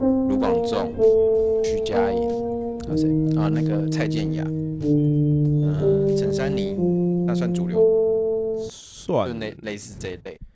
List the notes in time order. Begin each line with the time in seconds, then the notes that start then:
0.00 C4
0.44 A#3
0.97 A3
1.91 A#3
2.87 D#3
4.81 D3
5.80 G3
6.77 F3
7.72 A3